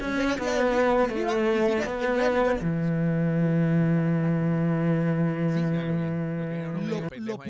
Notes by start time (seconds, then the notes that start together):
0.00 C#4
0.38 B3
1.08 A3
1.84 B3
2.60 E3